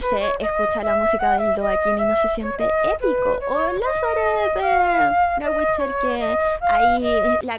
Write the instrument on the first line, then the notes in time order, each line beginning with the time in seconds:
flute
0.01 B4
0.19 C#5
0.41 D#5
0.81 E5
1.18 F#5
1.38 E5
1.60 D#5
1.98 E5
2.41 C#5
2.58 D#5
3.00 B4
3.39 C#5
3.83 D#5
4.61 F5
5.42 D#5
5.78 C#5
6.18 D#5
6.60 F5
7.01 D#5